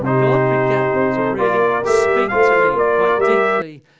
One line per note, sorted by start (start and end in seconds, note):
0.00 0.90 C3
0.00 1.37 D#4
0.00 1.15 G4
0.00 1.38 C5
0.92 1.37 C4
1.15 1.37 A4
1.37 1.83 A#3
1.37 1.82 F4
1.37 2.28 A#4
1.37 1.84 D5
1.84 2.05 A3
1.84 2.29 G4
1.84 2.28 E5
2.05 2.28 G3
2.28 2.73 A3
2.28 3.20 F4
2.28 2.75 C5
2.28 2.73 F5
2.73 3.17 A#3
2.73 3.62 A#4
2.73 3.20 D5
3.17 3.62 G3
3.17 3.62 G4
3.17 3.62 E5